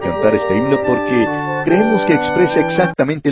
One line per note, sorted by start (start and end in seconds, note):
0.00 0.17 G3
0.00 1.25 G4
0.00 1.45 D5
0.00 0.83 A#5
0.17 0.38 A3
0.38 0.59 A#3
0.60 0.81 C4
0.82 1.24 D4
0.82 1.67 A5
1.24 1.65 D3
1.24 1.67 F#4
1.45 1.66 C5
1.67 2.08 G3
1.67 2.73 D4
1.67 2.94 B4
1.67 2.09 G5
2.08 2.50 B3
2.08 2.50 F#5
2.50 2.93 E3
2.50 2.92 G5
2.73 2.94 C#4